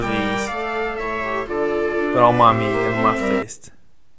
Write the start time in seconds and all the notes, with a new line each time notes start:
0.00 G3 A#4 D5 G5
0.47 A3 A4 F5
0.95 A2 C#5 E5
1.23 G4
1.45 D3 F4 A4 D5
1.96 D4
2.24 B4
2.45 C4 G4 C5 E5
2.72 A#3
2.93 A3 C4
3.19 G3 A#4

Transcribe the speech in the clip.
vez para uma amiga numa festa: